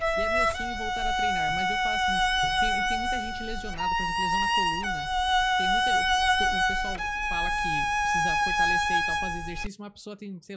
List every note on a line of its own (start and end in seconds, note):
0.00 0.54 E5
0.54 3.75 F#5
3.77 4.83 A#5
4.83 6.97 F#5
6.97 9.65 G#5